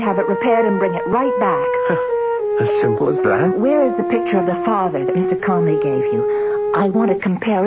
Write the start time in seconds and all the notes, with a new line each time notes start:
0.02 A#4
1.21 B4
2.08 A#4
2.38 G#4
3.00 F#4
3.59 F4
4.81 F#4
5.39 G#4
6.90 G4